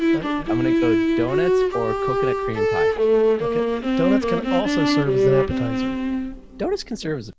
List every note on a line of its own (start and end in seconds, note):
0.00 0.21 E4
0.22 0.43 D4
0.47 1.28 E4
1.28 1.70 F#4
1.71 2.54 G4
2.55 2.96 A4
2.96 3.38 A3
3.39 3.81 A#3
3.82 4.21 C4
4.21 4.42 A#3
4.43 4.64 C4
4.64 5.05 D4
5.05 5.47 G3
5.48 6.32 C4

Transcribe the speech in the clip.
I, I, I'm going to go donuts or coconut cream pie. Okay. Donuts can also serve as an appetizer. Donuts can serve as a